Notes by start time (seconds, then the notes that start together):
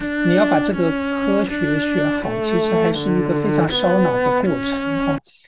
0.00 D4
0.73 C#4
1.49 D4
2.23 A3
2.94 D3
3.70 B3
4.45 C#4